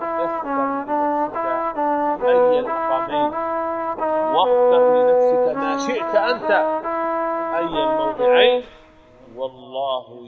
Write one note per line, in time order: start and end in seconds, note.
0.00 0.44 E4
0.44 0.86 C#4
0.86 1.30 D4
1.34 1.74 E4
1.74 2.19 D4
2.20 2.64 B3
2.66 3.10 E4
3.10 3.31 D4
3.31 3.97 E4
3.99 4.42 D#4
4.42 5.52 B3
5.52 5.96 C#4
5.96 6.40 E4
6.41 6.83 D#4
6.83 7.71 E4
7.73 8.16 D#4
8.16 8.60 B3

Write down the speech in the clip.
اختر لنفسك أي المقامين. واختر لنفسك ما شئت أنت أي الموضعين. والله